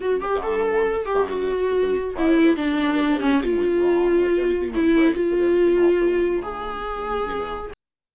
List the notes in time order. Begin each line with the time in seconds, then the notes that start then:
0.01 F#4
0.20 G4
0.42 A4
1.05 G4
1.28 F#4
2.17 E4
2.56 D4
3.20 C#4
3.42 F4
4.74 E4
5.14 F4
6.42 G#4